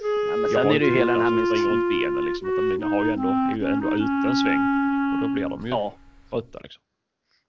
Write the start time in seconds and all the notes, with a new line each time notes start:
0.00 G#4
0.79 F4
2.40 F#4
2.78 D#4
3.15 C4
3.60 C#4
3.79 D#4
3.98 C#4